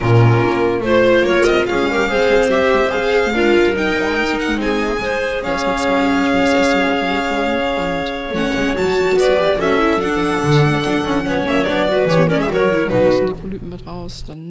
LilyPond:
<<
  \new Staff \with { instrumentName = "violin" } { \time 4/4 \tempo 4 = 144 ais'2 c''4 cis''8 dis''8 | f''2 e''4 f''4~ | f''4 g''4. fis''8 gis''4~ | gis''4 f''2.~ |
f''1 | fis''4 a''4 d''4 e''4 | fis''2.~ fis''8 e''8 | d''4 cis''8 d''16 e''16 cis''4 b'4 | }
  \new Staff \with { instrumentName = "clarinet" } { \time 4/4 f'2 c''4 ais'4 | gis'8 ais'8 c''2. | ais'2. gis'4 | c''4 cis''2.~ |
cis''1~ | cis''2 b'4 a'4~ | a'2. cis''4~ | cis''8 b'4 ais'16 gis'16 ais'4 fis'4 | }
  \new Staff \with { instrumentName = "viola" } { \time 4/4 cis'2 f'2~ | f'8 g'8 gis'4 g'4 gis'4 | f'4 dis'2. | gis'1~ |
gis'1 | cis'4 fis'4. g'8 fis'8 e'8 | d'2. cis'4 | d'8 fis'8 g'8 cis'8 fis'8 e'8 dis'4 | }
  \new Staff \with { instrumentName = "double bass" } { \time 4/4 ais,4 ais4 a4 ais8 c'8 | cis'4 c'2. | d'4 dis'2 c'4 | gis4 cis'2.~ |
cis'1 | a8 gis8 fis4 b4 cis'4 | d'4 d4 d'8 cis'8 b8 ais8 | b4 e4 fis4 b,4 | }
>>